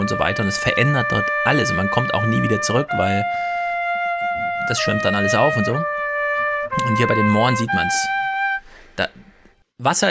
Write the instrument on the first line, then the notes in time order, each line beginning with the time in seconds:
trumpet
0.00 D5
2.88 F5
4.76 D#5
5.73 D5
6.71 C5
7.67 G5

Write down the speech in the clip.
und so weiter und es verändert dort alles und man kommt auch nie wieder zurück, weil das schwemmt dann alles auf und so. Und hier bei den Mooren sieht man's. Da, Wasser